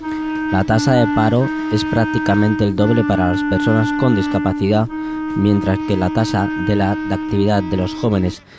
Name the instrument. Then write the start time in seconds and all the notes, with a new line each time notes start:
clarinet
0.00 D#4
0.66 D4
1.37 D#4
2.75 D4
4.86 D#4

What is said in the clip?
La tasa de paro es prácticamente el doble para las personas con discapacidad, mientras que la tasa de la de actividad de los jóvenes